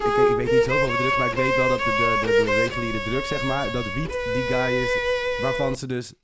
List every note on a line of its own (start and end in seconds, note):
0.00 0.45 G#4
0.46 0.69 A#4
0.69 0.88 C5
0.88 1.33 C#5
1.36 1.79 C5
1.79 2.24 C#5
2.27 2.47 A#4
2.47 2.69 C5
2.70 4.06 C#5
4.09 5.75 B4